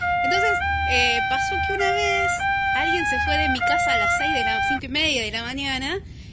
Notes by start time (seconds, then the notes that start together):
0.00 F5
0.60 G5
1.78 F5
2.39 G5
2.98 G#5
3.27 G5
3.60 F5
4.19 G5